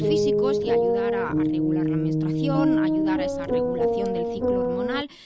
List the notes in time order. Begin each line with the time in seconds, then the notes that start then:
0.00 G#3
0.66 A#3
1.29 D#3
2.53 D#4
3.15 C#4
3.49 B3
3.77 A#3
4.41 B3